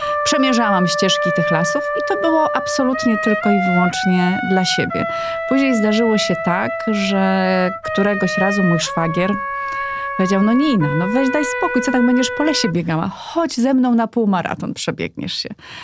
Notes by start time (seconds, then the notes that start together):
0.00 D5
2.92 D#5
3.41 F5
3.91 F#5
4.89 E5
7.83 D#5
8.85 C#5
10.79 B4